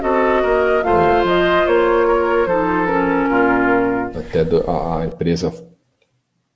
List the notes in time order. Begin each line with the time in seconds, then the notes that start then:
0.00 C4 F#4 A4 D#5
0.42 A#3 A#4
0.83 A3 F4 C5 F5
1.23 F3 D#5
1.66 A#3 C#5
2.07 A#4
2.46 F3 D#4 A4 C5
2.86 C#4 A#4
3.29 A#2 F4